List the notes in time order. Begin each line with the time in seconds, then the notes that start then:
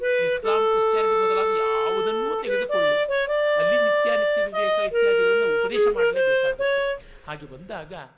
0.00 B4
0.42 A4
2.47 B4
2.68 D5
3.08 C#5
3.27 D5
4.52 D#5
4.90 A#4
5.72 G#4
5.94 A#4
6.14 C5
6.58 C#5